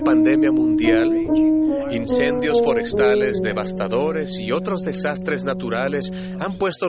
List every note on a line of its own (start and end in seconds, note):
0.00 0.82 D#4
0.83 1.24 E4
1.27 1.67 D#4
1.67 2.08 C#4
2.08 2.48 B3
2.48 2.90 A#3
2.92 3.31 G#3
3.31 6.60 F#3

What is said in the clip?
pandemia mundial, incendios forestales devastadores y otros desastres naturales han puesto